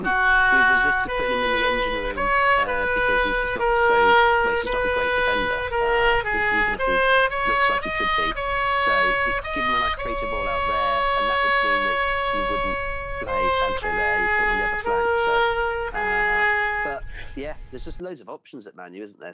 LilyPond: \new Staff \with { instrumentName = "oboe" } { \time 4/4 \tempo 4 = 113 fis'2 b'2 | cis''4 b'4.~ b'16 ais'4~ ais'16~ | ais'8. b'2 ais'4 gis'16~ | gis'8. c''4 cis''4 dis''4 cis''16~ |
cis''4.~ cis''16 dis''4 cis''4~ cis''16~ | cis''1~ | cis''4 c''4 gis'2 | ais'2 gis'2 | }